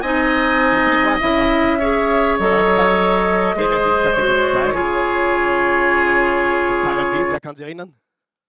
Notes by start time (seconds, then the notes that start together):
0.00 C4 D#4 D#5 G#5
1.20 C#4 E4 E5
1.78 G#4 C#5
2.38 F#3 A4 D#5
3.55 G#3 G#4 C5
4.13 F#4 C#5
4.73 C#3 F4 G#4